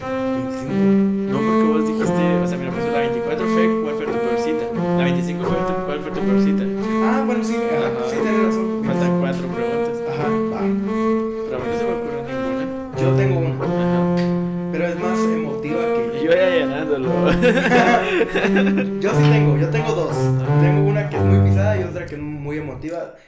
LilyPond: \new Staff \with { instrumentName = "double bass" } { \time 4/4 \tempo 4 = 88 c'4 g4 a4 f4 | ais4 a4 ais4 f4 | fis4 g4 a4 ais4 | a4 f4 ais4 a8 g8 |
a4 ais4 c'4 c4 | f2 a4 ais4 | c'4 f4 fis4 g4 | d4 dis8 c8 d4 g,4 | }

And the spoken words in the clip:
25. No, porque vos dijiste, o sea, mira, pues la 24 fue cuál fue tu peor cita. La 25 fue tu- cuál fue tu peor cita. Ah, bueno, sí, ajá, Ajá. sí tienes razón. 25. Faltan cuatro preguntas. Ajá, va. Pero a mí no se me ocurre ninguna. Yo tengo una, Ajá. pero es más emotiva que... Yo ya llenándolo. Yo sí tengo, yo tengo dos. Ajá. Tengo una que es muy pisada y otra que es muy emotiva.